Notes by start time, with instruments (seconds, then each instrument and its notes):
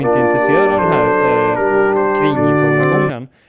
0.00 tuba A#3, trombone D4, horn F4, trumpet D5
0.40 horn G4
0.78 tuba F#3, horn A4, trumpet C5
1.55 tuba G3, horn G4, trumpet A#4
1.95 trumpet C5
2.33 tuba D3, horn F#4, trumpet D5
2.75 trombone C4